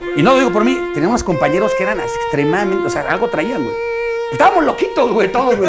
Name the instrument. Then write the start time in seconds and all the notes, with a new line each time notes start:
violin
0.01 F4
1.30 C5
1.94 A#4
2.37 A4
2.58 F4
3.00 A#4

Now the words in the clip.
Y no lo digo por mí, teníamos compañeros que eran extremadamente, o sea, algo traían, güey. Estábamos loquitos, güey, todos, güey.